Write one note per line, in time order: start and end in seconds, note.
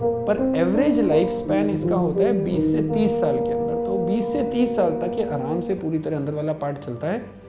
0.00 0.36 A#3
0.37 0.73 C4
0.74 1.09 D4
1.09 1.45 A#3
1.45 1.81 D#3
1.83 2.14 F3
2.14 2.50 G3
2.53 2.88 D#3
2.88 5.78 A#3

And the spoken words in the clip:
पर एवरेज लाइफ स्पैन इसका होता है 20 से 30 साल के अंदर। तो 20 से 30 साल तक ये आराम से पूरी तरह अंदर वाला पार्ट चलता है।